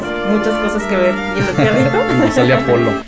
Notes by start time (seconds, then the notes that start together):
0.00 A#3 D4 F4 D5
0.43 A3
0.77 G3 A#4 E5
1.16 F5
1.34 G5
1.52 A3 A4 F5
2.27 C#4 E5
2.63 G4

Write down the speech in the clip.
muchas cosas que ver. ¿Y el perrito? Y sale Apolo.